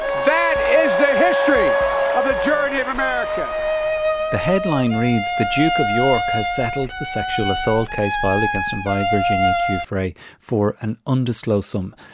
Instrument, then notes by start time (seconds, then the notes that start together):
violin
0.00 C#5
2.96 D#5
4.89 F5
6.88 F#5
7.87 G#5
8.86 F5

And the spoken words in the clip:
That is the history of the journey of America. The headline reads The Duke of York has settled the sexual assault case filed against him by Virginia Giuffre for an undisclosed sum,